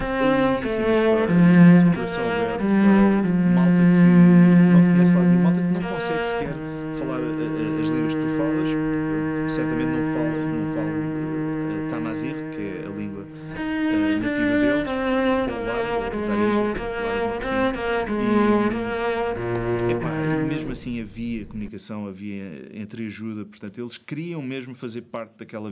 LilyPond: \new Staff \with { instrumentName = "cello" } { \time 4/4 \tempo 4 = 93 c'4 a4 f4 ais4 | g4 f2.~ | f4 ais4 dis2~ | dis1~ |
dis1~ | dis4 dis'4 d'4 c'4 | ais4 gis4 ais4 c'8 ais8 | gis4 ais4 ais,4 dis4 | }